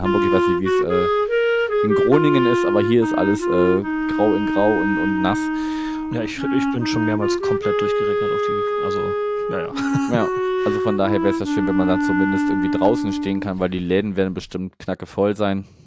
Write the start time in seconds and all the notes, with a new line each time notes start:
0.02 F4
0.63 F#4
0.86 G#4
1.28 A#4
1.69 G#4
1.88 G4
2.10 F4
2.98 D#4
3.38 F4
3.80 D#4
6.35 C#4
6.77 D#4
7.18 F4
7.39 G4
7.60 G#4
9.70 C#4
10.16 F#4
11.00 E4
11.41 D4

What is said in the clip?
Hamburg. Ich weiß nicht, wie es äh, in Groningen ist, aber hier ist alles äh, grau in grau und, und nass. Ja, ich, ich bin schon mehrmals komplett durchgeregnet auf die, also ja, ja. ja, also von daher wäre es ja schön, wenn man dann zumindest irgendwie draußen stehen kann, weil die Läden werden bestimmt knacke voll sein